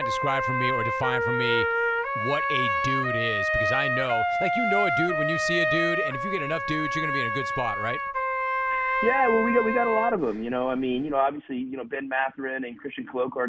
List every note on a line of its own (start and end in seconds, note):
0.00 1.02 C5
1.02 2.03 A#4
2.03 3.03 C#5
3.03 4.05 D#5
4.08 5.08 F5
5.08 6.10 D#5
6.11 8.14 C#5
8.14 10.17 C5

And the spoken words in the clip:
of describe for me or define for me what a dude is? Because I know, like you know, a dude when you see a dude, and if you get enough dudes, you're going to be in a good spot, right? Yeah, well, we got we got a lot of them. You know, I mean, you know, obviously, you know, Ben Mathurin and Christian Koloko are